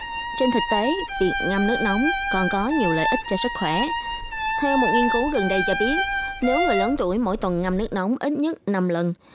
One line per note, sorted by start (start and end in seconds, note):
0.00 1.07 A#5
1.08 2.69 G5
2.70 3.23 A5
3.24 4.31 A#5
4.31 5.34 A5
5.34 6.41 G5
6.42 6.96 F5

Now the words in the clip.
Trên thực tế, việc ngâm nước nóng còn có nhiều lợi ích cho sức khỏe. Theo một nghiên cứu gần đây cho biết, nếu người lớn tuổi mỗi tuần ngâm nước nóng ít nhất 5 lần,